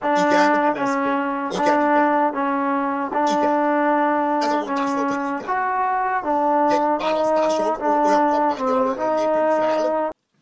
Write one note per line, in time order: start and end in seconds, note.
0.02 0.75 D4
0.75 1.53 C#4
1.57 2.33 D4
2.33 3.11 C#4
3.13 4.65 D4
4.65 5.43 C#4
5.47 6.23 F#4
6.23 7.00 D4
7.00 7.78 D#4
7.79 8.57 D4
8.57 8.96 C4
8.96 10.12 D#4